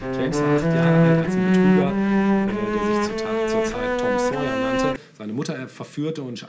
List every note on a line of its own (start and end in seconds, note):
0.01 0.31 C3
0.31 0.61 D3
0.61 1.23 E3
1.26 1.86 F#3
1.86 2.48 G3
2.51 3.09 G#3
3.09 3.71 A3
3.71 4.33 B3
4.33 4.95 C4